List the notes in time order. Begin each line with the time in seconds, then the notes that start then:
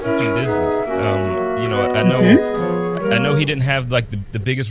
0.00 C#4 E4 A#4 E5
0.42 B3 D#4 G#4
0.85 A#3 C#4 F#4
1.27 F#3 A#3
1.68 B3 D#5
2.13 G#3 G#4
2.57 F3 C#5
2.98 G3 A#3 A#4